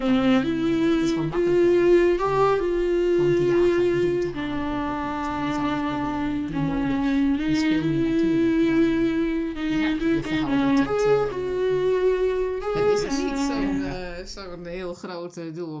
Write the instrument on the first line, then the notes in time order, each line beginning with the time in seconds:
viola
0.00 C4
0.43 E4
1.33 F4
2.18 G4
2.59 F4
4.34 D4
6.52 C#4
7.38 D#4
7.81 E4
9.55 D#4
10.00 E4
10.25 D#4
10.46 C#4
10.85 G#4
11.31 F#4
12.61 G#4
13.06 C#4